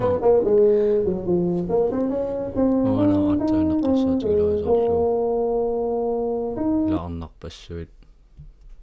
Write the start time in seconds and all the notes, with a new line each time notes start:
0.00 B3
0.22 A#3
0.44 G#3
1.04 F#3
1.25 F3
1.69 A#3
1.91 C4
2.09 C#4
2.55 C4
2.96 D4
3.39 D#4
3.82 C4
4.22 G#3
4.65 A#3
6.56 D#4